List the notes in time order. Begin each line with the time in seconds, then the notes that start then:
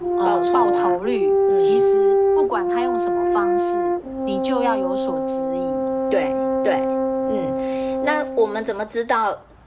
0.00 F4
1.03 G4
2.51 F4
4.04 C4